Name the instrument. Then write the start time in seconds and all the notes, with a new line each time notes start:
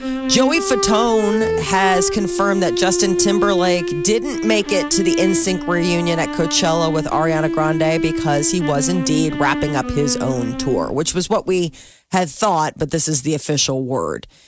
viola
0.00 C4
0.53 G4
1.09 A4
1.65 G4
2.16 F4
4.32 E4
4.66 D4
4.90 E4
5.45 D4
7.11 E4
8.60 D4
8.72 C4
9.29 D4
9.82 B3
10.35 C4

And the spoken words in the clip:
Joey Fatone has confirmed that Justin Timberlake didn't make it to the NSYNC reunion at Coachella with Ariana Grande because he was indeed wrapping up his own tour, which was what we had thought, but this is the official word.